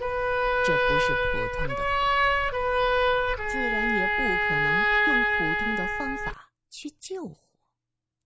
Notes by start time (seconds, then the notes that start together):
0.00 B4
1.68 C#5
2.52 B4
3.37 G#4